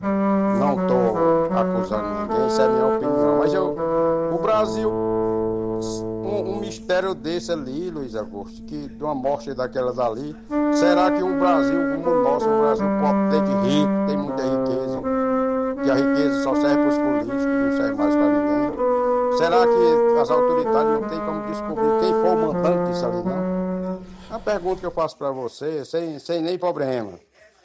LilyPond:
\new Staff \with { instrumentName = "bassoon" } { \time 4/4 \tempo 4 = 80 g4 fis8 e8 fis8 gis8 a4 | d4 e4 a,2~ | a,4 a2.~ | a2 d'4 cis'4 |
b8 a8 g2 c4 | c'4 cis'4 d'4 cis'4 | d'4 b4 ais4 b8 a8 | gis4 a4 f4 fis4 | }